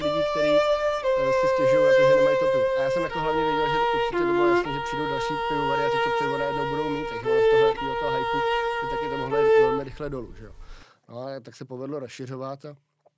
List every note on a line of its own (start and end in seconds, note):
0.00 1.03 D5
1.03 3.09 C5
3.09 4.12 A#4
4.12 4.64 F4
4.64 7.23 A#4
7.23 7.74 A4
7.75 9.29 A#4
9.29 9.81 A4